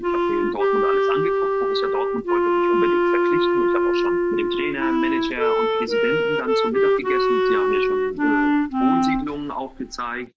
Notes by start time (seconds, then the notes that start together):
0.00 F4
0.56 G4
2.24 F4
4.76 E4
5.36 A4
5.88 A#4
6.44 A4
6.71 G4
7.01 F#4
8.14 D4
8.69 C4